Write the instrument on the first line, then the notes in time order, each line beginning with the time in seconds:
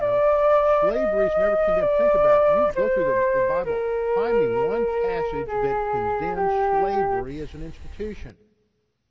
flute
0.00 D5
0.91 D#5
1.81 D5
2.74 C5
3.64 A#4
5.46 G#4
6.35 G4